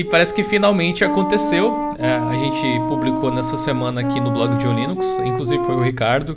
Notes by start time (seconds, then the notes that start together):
0.00 G#4
0.98 D4
1.95 D#4
3.95 C#4
4.92 F#4
5.41 F4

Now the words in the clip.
e parece que finalmente aconteceu. É, a gente publicou nessa semana aqui no blog de Linux. Inclusive foi o Ricardo